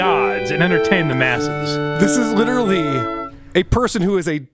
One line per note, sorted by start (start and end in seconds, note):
0.00 0.66 G3
0.00 0.33 G4
0.00 0.67 B4
0.00 1.31 G5
0.35 0.67 F#4
0.67 1.33 A3
0.67 1.31 E4
0.67 3.28 A4
1.31 1.97 D3
1.31 2.62 D4
1.31 2.63 F#5
1.97 2.62 D4
2.62 3.28 C#4
2.62 3.28 E4
2.62 3.30 E5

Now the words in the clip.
odds and entertain the masses. this is literally a person who is a